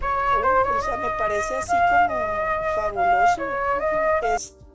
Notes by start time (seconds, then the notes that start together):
0.01 C#5
0.42 C5
0.63 C#5
0.81 D#5
1.67 F5
2.08 D#5
2.95 F5
3.38 C#5
3.79 D#5
4.21 F5